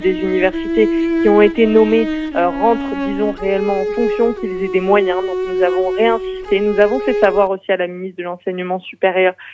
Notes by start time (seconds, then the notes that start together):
0.00 D#4
0.52 E4
1.54 D#4
2.31 C#4
3.37 G#4
4.36 F#4
6.45 G#4